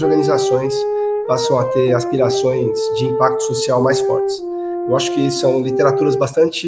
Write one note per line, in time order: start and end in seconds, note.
0.01 0.62 G4
0.62 1.24 G#4
1.24 1.56 A#4
1.57 1.86 C5
1.86 2.17 F4
2.17 2.48 G4
2.50 3.75 A4
3.75 4.38 G4
4.38 5.61 F4
5.61 6.23 G4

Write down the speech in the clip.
organizações passam a ter aspirações de impacto social mais fortes. Eu acho que são literaturas bastante